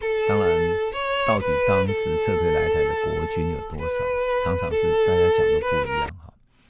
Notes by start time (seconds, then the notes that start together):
0.01 A4
0.92 C#5
1.40 B4
1.86 A4
3.78 B4
4.70 A4
5.61 B4
5.84 A#4